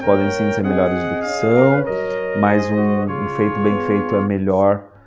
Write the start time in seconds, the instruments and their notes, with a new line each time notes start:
0.00 tuba A#3, trombone A#4, horn C#5, trumpet G5
0.62 tuba C4, trombone G#4, horn D#5, trumpet F#5
1.22 tuba C#4, trumpet F5
1.55 trombone A#4, horn C#5
1.71 trombone B4
1.85 tuba F#3, trombone A#4, trumpet D#5
2.46 tuba G#3, trombone G#4, horn C5
2.76 trombone F#4
3.07 tuba C#3, trombone F4, horn G#4, trumpet C#5
3.68 tuba B3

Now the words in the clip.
podem sim ser melhores do que são, mas um, um feito bem feito é melhor